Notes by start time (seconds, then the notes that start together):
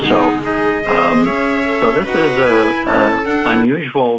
0.00 G#3 B3 D#4 G#4
0.41 D#4 G#4 D#5
0.83 G#4 C5
1.24 C#4 C#5 E5
1.64 A4
2.02 D#4 F#4 B4 F#5
2.45 E4 G#5
2.86 C#4 A4 A5
3.25 D4 F#5
3.46 E4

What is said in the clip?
So, um, so this is a, a, unusual